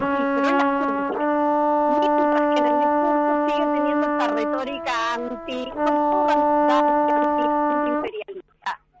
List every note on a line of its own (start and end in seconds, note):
0.00 1.13 C#4
1.16 4.62 D4
4.62 5.75 E4
5.75 8.06 D4